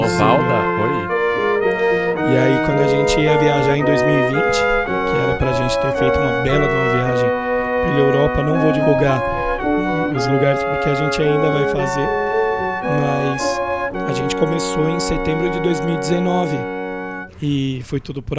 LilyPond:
<<
  \new Staff \with { instrumentName = "trumpet" } { \time 4/4 \tempo 4 = 111 c''2 d''4 dis''4 | fis''4 f''2 dis''4 | f''4 fis''4 gis''4 fis''4 | e''4 dis''2~ dis''8. gis''16~ |
gis''4.~ gis''16 fis''4 f''4~ f''16~ | f''8. fis''4 a''2 gis''16~ | gis''4.~ gis''16 fis''2~ fis''16~ | fis''1 | }
  \new Staff \with { instrumentName = "horn" } { \time 4/4 a'2 ais'2~ | ais'4 b'4 ais'8 gis'8 fis'4 | b'4 ais'4 cis''2 | ais'4 b'2~ b'8. dis''16~ |
dis''8. cis''8 b'8 a'8 b'8 cis''4~ cis''16~ | cis''2.~ cis''8. d''16~ | d''8. cis''4 ais'2~ ais'16~ | ais'1 | }
  \new Staff \with { instrumentName = "trombone" } { \time 4/4 f'2. ais4 | dis'2 d'4 dis'4 | gis'4 cis'4 e'4 cis'4 | fis'1~ |
fis'16 dis'8 f'4 fis'4 gis'4~ gis'16~ | gis'8. cis'4 fis'2~ fis'16~ | fis'8. f'4 cis'2~ cis'16~ | cis'1 | }
  \new Staff \with { instrumentName = "tuba" } { \time 4/4 f2 ais8 gis8 fis8 f8 | dis4 gis4 ais4 b4 | gis4 fis4 cis'4 ais4 | fis4 b2~ b8. c'16~ |
c'8. cis'4 d'4 cis'4~ cis'16~ | cis'8. a8 gis8 fis8 gis8 a8 fis8 b16~ | b8. cis'4 fis2~ fis16~ | fis1 | }
>>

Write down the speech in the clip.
Alô, Valda? Oi. E aí, quando a gente ia viajar em 2020, que era pra gente ter feito uma bela de uma viagem pela Europa, não vou divulgar os lugares porque a gente ainda vai fazer, mas a gente começou em setembro de 2019. e foi tudo por